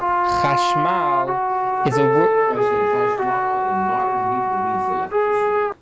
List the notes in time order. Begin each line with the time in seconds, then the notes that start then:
0.00 F4
1.27 F#4
1.91 A4
2.56 G#4
3.18 F#4
5.10 G#4